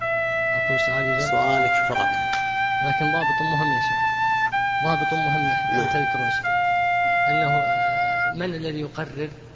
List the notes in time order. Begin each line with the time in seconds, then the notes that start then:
0.00 E5
1.26 F5
1.94 G5
3.21 A5
4.51 G5
6.43 F5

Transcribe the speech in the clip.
أقول سؤالي سؤالك فقط. لكن ضابط مهم يا شيخ. ضابط مهم نعم. تذكره شيخ. أنه آه، من الذي يقرر